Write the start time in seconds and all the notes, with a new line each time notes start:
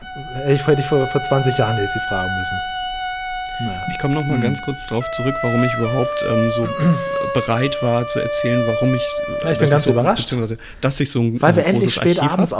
0.00 F#5
5.00 E5
5.83 D5
6.66 C#5
7.50 D5